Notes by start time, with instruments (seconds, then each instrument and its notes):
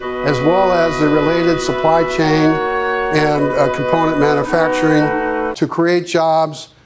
0.00 bassoon B2, clarinet F#4, oboe B4, flute D#5
1.11 bassoon B3
1.65 flute E5
2.21 bassoon A#3, oboe C#5, flute F#5
3.32 bassoon B3, oboe B4, flute D#5
4.42 clarinet D#4, oboe F#4, flute B4
4.98 bassoon A3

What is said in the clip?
as well as the related supply chain and uh, component manufacturing to create jobs